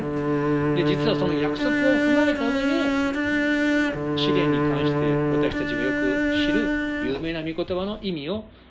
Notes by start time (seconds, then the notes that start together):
0.00 D3
1.58 D4
2.36 C#4
3.14 D4
3.93 D3
5.52 D4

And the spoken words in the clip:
で実はその約束を踏まえた上で試練に関して私たちがよく知る有名な御言葉の意味を